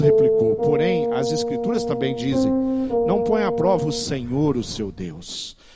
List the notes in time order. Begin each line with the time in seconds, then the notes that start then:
0.00 A3
0.58 A#3
2.31 C4
2.89 A#3